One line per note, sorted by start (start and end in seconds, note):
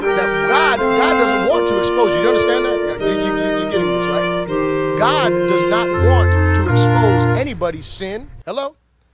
0.00 0.74 G3
0.00 0.76 G4
0.00 0.76 A#4
0.00 0.75 G5
0.76 1.51 A3
0.76 1.49 C4
0.76 1.50 C5
0.76 1.49 F5
1.49 2.22 A#3
1.49 2.96 F4
1.49 5.92 A#4
1.49 2.98 D5
2.22 2.96 A3
2.96 3.73 G3
2.96 3.70 D#4
2.96 3.71 D#5
3.71 4.46 F3
3.71 4.46 F4
3.71 4.45 D5
4.46 5.20 D#3
4.46 5.22 G4
4.46 6.68 C5
5.20 5.94 F3
5.20 6.30 F4
5.92 6.68 F2
5.92 6.66 A4
6.30 6.66 D#4
6.66 7.42 A#2
6.66 7.40 D4
6.66 7.41 F4
6.66 7.42 A#4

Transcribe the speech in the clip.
that God, God doesn't want to expose you. Do you understand that? You, you, you, you're getting this, right? God does not want to expose anybody's sin. Hello?